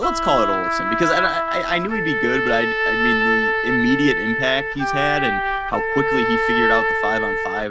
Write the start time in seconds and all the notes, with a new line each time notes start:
0.01 E4
1.89 A4
4.78 G4
5.72 A4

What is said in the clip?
Let's call it Olofsson because I, I I knew he'd be good, but I I mean the immediate impact he's had and how quickly he figured out the five on five.